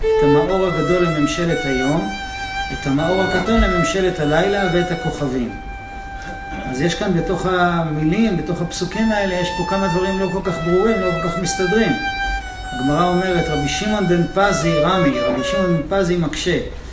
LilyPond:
\new Staff \with { instrumentName = "violin" } { \time 4/4 \tempo 4 = 121 a'4 e''2 fis''4 | g''2 fis''4 e''4 | fis''2. g''4~ | g''1~ |
g''2 a''2~ | a''4 e''2 g''4~ | g''4 fis''2.~ | fis''4 e''8 d''8 cis''8 d''8 cis''4 | }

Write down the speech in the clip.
את המאור הגדול לממשלת היום, את המאור הקטון לממשלת הלילה ואת הכוכבים. אז יש כאן בתוך המילים, בתוך הפסוקים האלה, יש פה כמה דברים לא כל כך ברורים, לא כל כך מסתדרים. הגמרא אומרת, רבי שמעון בן פזי רמי, רבי שמעון בן פזי מקשה.